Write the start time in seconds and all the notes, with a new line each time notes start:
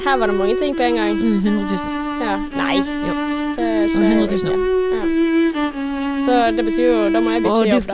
0.00 F#4
0.71 E4
1.44 D4
2.51 C#4
2.85 D4
3.58 E4
4.28 F#4
5.01 E4
5.54 D4
5.71 C#4
6.45 E4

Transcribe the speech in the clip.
her var det mange ting på en gang. Mm, 100 000. Ja. Nei. Jo. Det skjer jo ikke. Ja. Så det betyr jo Da må jeg bytte Og du jobb, da.